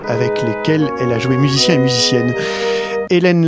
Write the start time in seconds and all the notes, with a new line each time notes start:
0.00 G#3 D#4 G#4 B4
0.76 A#3 C#4 F#4 C#5
1.54 B3 D#5
1.94 G#4
2.30 G3 A#3 A#4